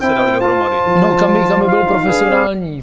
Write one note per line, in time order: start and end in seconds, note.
0.00 0.39 C4
0.00 0.41 E4
0.00 2.04 C5
0.00 0.40 G5
0.39 0.80 F4
0.39 2.06 F4
0.39 1.64 A5
0.85 1.64 F3
1.64 1.84 F4
1.64 2.47 F5
1.86 2.06 D#4
2.04 2.28 D4
2.04 2.47 G#4
2.04 2.25 B4
2.27 2.47 C4
2.27 2.47 C5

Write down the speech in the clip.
se dali dohromady? No Kami, Kami byl profesionální